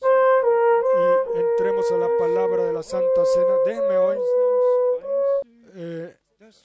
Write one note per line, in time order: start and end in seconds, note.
0.02 0.43 C5
0.43 0.82 A#4
0.82 1.24 C5
1.26 2.85 A#4
2.89 3.74 C5
3.74 4.14 C#5
4.14 4.99 B4
5.01 5.42 C#5